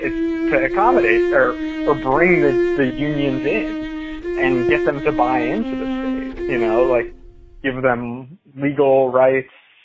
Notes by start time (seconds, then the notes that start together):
0.00 E4
0.69 F4
1.38 D#4
2.13 F4
2.80 D#4
4.22 F4
4.94 D#4
5.61 C4
6.38 F4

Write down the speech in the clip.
It's to accommodate or or bring the the unions in and get them to buy into the state. You know, like give them legal rights.